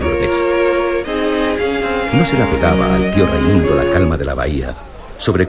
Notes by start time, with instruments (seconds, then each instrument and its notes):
0.00 cello A#3, viola F4, violin A#4 C#5
1.04 cello C4, viola D#4, violin G#4 D#5
1.57 viola C#4, cello C#4, violin F5
1.82 cello C4
2.08 cello A#3, violin A#4
2.35 cello G#3
2.60 cello F#3, violin D#5
3.12 cello G#3, viola C4, violin G#4
3.62 cello C#3, viola F4, violin C#5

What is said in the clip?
nordés. No se la pegaba al tío Raimundo la calma de la bahía, sobre